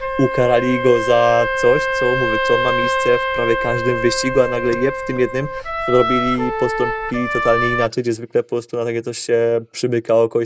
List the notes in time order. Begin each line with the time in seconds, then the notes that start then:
0.00 C5
5.64 E5
6.38 A4
7.13 D5